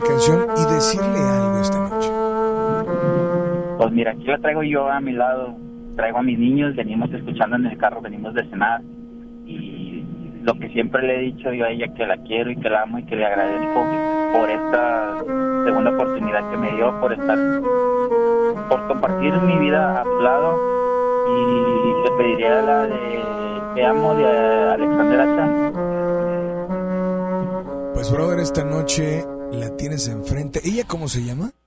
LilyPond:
\new Staff \with { instrumentName = "bassoon" } { \time 4/4 \tempo 4 = 63 ais8 a8 g4 a4 f4 | ais1~ | ais1~ | ais2 dis'2 |
c'4 gis4 cis'8 b8 ais8 gis8 | fis4 b2~ b8 a8 | gis4 a4 d'4 f4 | fis4 cis2. | }